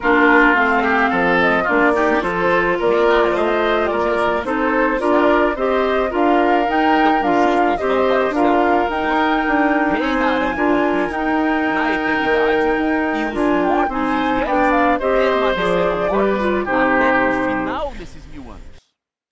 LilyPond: <<
  \new Staff \with { instrumentName = "flute" } { \time 4/4 \tempo 4 = 108 ais'4 f''4. dis''8 d''4 | c''4 d''4 dis''4 d''4 | c''4 d''4 dis''4 f''4 | g''4 f''4 dis''4 f''4 |
g''2 gis''2 | g''1 | gis''8 g''8 gis''4 g''8 f''8 dis''4 | d''2 c''2 | }
  \new Staff \with { instrumentName = "oboe" } { \time 4/4 f'4. g'8 a'4 f'8 g'8 | a'4 ais'4 c''4 ais'4 | a'4 ais'4 c''4 ais'4~ | ais'2 c''4 ais'4~ |
ais'2 c''4 ais'4~ | ais'1~ | ais'4 c''4 d''4 c''4~ | c''4 b'4 g'2 | }
  \new Staff \with { instrumentName = "clarinet" } { \time 4/4 d'4 c'2 d'8 dis'8 | f'1 | dis'4 f'4 g'4 f'4 | dis'4 f'4 g'4 f'4 |
dis'2. f'4 | dis'1 | f'4 dis'4 d'4 g'4 | gis'4 g'8 f'8 dis'2 | }
  \new Staff \with { instrumentName = "bassoon" } { \time 4/4 ais4 a4 f4 ais4 | f4 ais4 a4 ais4 | c'4 d'4 c'4 d'4 | dis'4 d'4 c'4 d'4 |
dis'4 d'4 c'4 d'4 | dis'2 dis4 dis'4 | d'4 c'4 b4 c'4 | f4 g4 c2 | }
>>